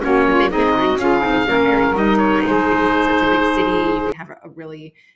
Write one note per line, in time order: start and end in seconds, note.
0.00 0.51 A#3
0.00 0.48 C#4
0.00 0.26 F#4
0.00 0.50 C#5
0.26 0.49 F4
0.49 0.97 C4
0.49 0.97 D#4
0.49 0.74 G#4
0.49 0.98 D#5
0.77 1.00 F#4
0.97 1.21 C#4
0.97 1.20 F4
0.97 1.48 G#4
0.97 1.95 F5
1.20 1.45 C4
1.20 1.45 D#4
1.47 1.71 A#3
1.47 1.94 C#4
1.47 2.45 A#4
1.71 1.94 G#3
1.94 2.43 G3
1.94 4.12 D#4
1.94 2.17 D#5
2.17 2.42 C#5
2.45 4.12 G#3
2.45 4.12 G#4
2.45 4.12 C5